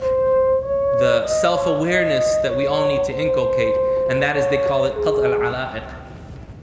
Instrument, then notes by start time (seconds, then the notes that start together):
horn
0.00 C5
0.62 C#5
1.23 D#5
1.52 C#5
1.86 D#5
2.48 C#5
3.11 C5
4.32 C#5
4.93 G#4